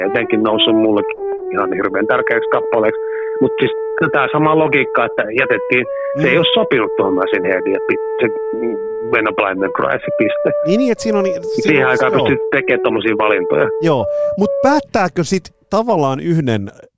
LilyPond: \new Staff \with { instrumentName = "horn" } { \time 4/4 \tempo 4 = 129 g'8 fis'8 e'4 a'8 g'8 fis'4 | a'1~ | a'2.~ a'8 b'8~ | b'8 cis''4 b'4 a'4.~ |
a'1~ | a'8 b'8 cis''8 d''2 cis''8~ | cis''8 a'2~ a'8 fis'4 | a'2 d''4 cis''4 | }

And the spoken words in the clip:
Jotenkin noussut mullekin ihan hirveän tärkeäksi kappaleeksi. Mutta siis tämä sama logiikka, että jätettiin, mm. se ei ole sopinut tuohon Machine Headiin, että se mm, When a Blind Man Cries, se piste. Niin, niin, että siinä on... Siinä Siihen aikaan pystyt tekemään tuommoisia valintoja. Joo, mutta päättääkö sitten tavallaan yhden,